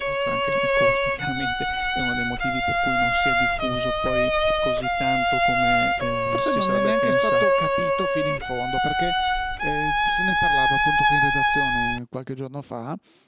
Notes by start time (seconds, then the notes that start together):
0.00 C#5
1.18 F#5
2.39 F5
3.58 D#5
4.82 F5
5.99 C#5
8.41 F#5
9.59 G#5